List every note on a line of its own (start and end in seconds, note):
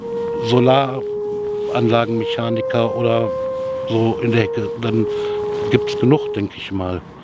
0.00 0.80 A#4
0.80 2.00 G#4
2.03 2.39 A#4
2.39 3.99 C5
4.01 4.80 A#4
4.80 6.39 G#4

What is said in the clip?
Solaranlagenmechaniker oder so in der Hecke. Dann gibt es genug, denke ich mal.